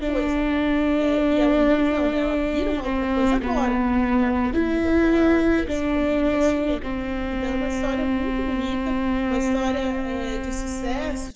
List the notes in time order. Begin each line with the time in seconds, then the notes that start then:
0.00 D4
2.83 C4
3.41 B3
4.53 E4
5.67 D4
6.82 C4